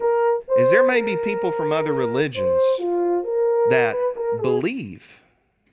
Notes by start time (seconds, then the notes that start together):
0.00 A#4
0.47 C5
0.92 A#4
2.34 C5
2.78 F4
3.24 A#4
3.91 B4
4.15 A#4
4.38 G#4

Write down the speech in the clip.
Is there may be people from other religions that believe